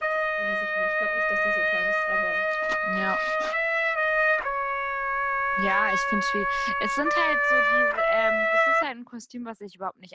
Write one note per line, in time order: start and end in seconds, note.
0.01 3.51 D#5
3.51 3.95 E5
3.95 4.40 D#5
4.44 7.04 C#5
7.04 7.92 D5
7.97 8.83 E5